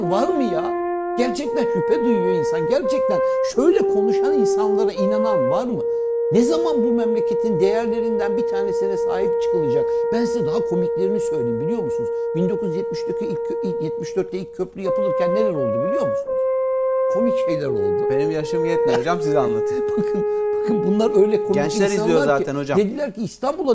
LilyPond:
\new Staff \with { instrumentName = "horn" } { \time 4/4 \tempo 4 = 85 f'2 ais'2 | c''4 g'2 c''4 | ais'1~ | ais'1~ |
ais'1~ | ais'4 c''4 cis''4 c''4~ | c''4 gis'4 ais'4 gis'4~ | gis'1 | }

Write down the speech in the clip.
var mı ya? Gerçekten şüphe duyuyor insan. Gerçekten şöyle konuşan insanlara inanan var mı? Ne zaman bu memleketin değerlerinden bir tanesine sahip çıkılacak? Ben size daha komiklerini söyleyeyim biliyor musunuz? 1974'te ilk, kö- ilk 74'te ilk köprü yapılırken neler oldu biliyor musunuz? Komik şeyler oldu. Benim yaşım yetmiyor hocam size anlatayım. Bakın bakın bunlar öyle komik Gençler insanlar izliyor ki, zaten hocam. Dediler ki İstanbul'da